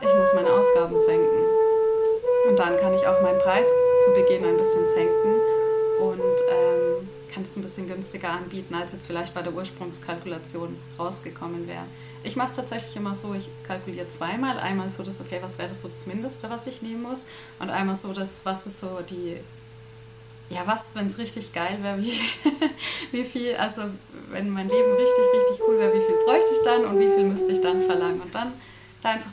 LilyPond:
\new Staff \with { instrumentName = "horn" } { \time 4/4 \tempo 4 = 68 cis''8 b'8 a'4. b'8 cis''4 | b'4 a'2 b'4 | a'1~ | a'1~ |
a'1~ | a'1~ | a'1 | b'4 a'4. g'8 fis'4 | }